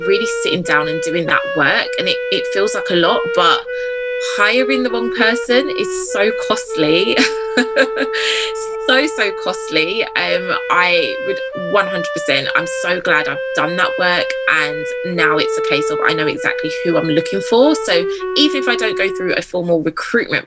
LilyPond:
\new Staff \with { instrumentName = "clarinet" } { \time 4/4 \tempo 4 = 99 ais'4 b'4 cis''4 b'4~ | b'4 ais'4 b'4. gis'8 | fis'8 ais'8 fis'4 b'4 a'4~ | a'1~ |
a'4 b'4 c''4 d''4~ | d''8 c''4 b'8 c''2 | b'4 a'2 b'4~ | b'4 a'8 g'8 fis'2 | }